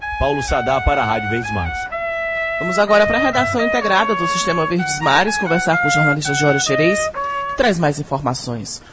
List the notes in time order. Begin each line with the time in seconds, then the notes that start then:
0.00 G#5
0.48 F#5
1.43 G#5
1.65 F#5
1.91 E5
2.86 D#5
3.32 E5
3.57 D#5
3.81 C#5
4.77 F#5
5.00 A#5
5.26 G#5
5.45 F#5
5.71 F5
6.24 F#5
6.65 D#5
7.14 C#5